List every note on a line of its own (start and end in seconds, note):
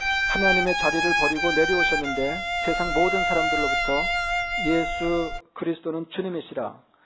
0.00 0.66 G5
0.66 1.35 G#5
1.35 2.03 G5
2.04 5.40 F5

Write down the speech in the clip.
하나님의 자리를 버리고 내려오셨는데 세상 모든 사람들로부터 예수 그리스도는 주님이시라